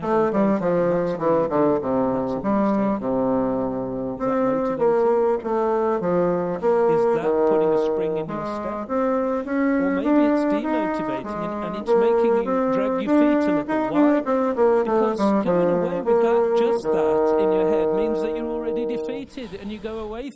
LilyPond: \new Staff \with { instrumentName = "bassoon" } { \time 4/4 \tempo 4 = 100 a8 g8 f4 e8 d8 c4 | g4 c2 c'4 | ais4 a4 f4 ais4 | dis4.~ dis16 gis4 c'4 cis'16~ |
cis'8. d'4 dis'4 gis4 ais16~ | ais8. c'4 d'4 dis'8 d'8 c'16~ | c'16 ais8 a8 g8 f4 ais4~ ais16 | dis1 | }